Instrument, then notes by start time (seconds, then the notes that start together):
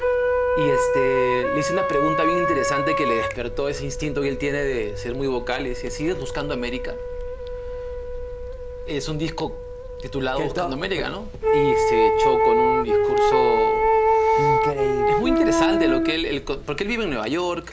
flute
0.00 B4
1.42 C#5
3.32 B4
11.42 A4
12.86 G#4
13.31 A4
14.74 G#4
15.23 E4